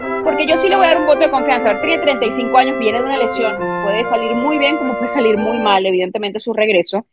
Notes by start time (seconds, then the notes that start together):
0.00 C4 E4 G4 E5
0.23 D4 F5
0.45 C4 E4 C5 G5
0.66 C4 E4
0.89 F4 A5
1.12 E4 G4 G5
1.33 D4 A4 D5 F5
1.58 C4
1.80 A#3 G4
2.04 G3
2.23 C4 C5 E5
2.91 A#3
3.10 A3 C4 F5
3.34 G3
3.58 F3 F4 A5
3.99 A#3 D5 F5
5.35 B3 D4 G5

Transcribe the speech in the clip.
porque yo sí le voy a dar un voto de confianza. A ver, tiene 35 años, viene de una lesión, puede salir muy bien como puede salir muy mal, evidentemente, su regreso.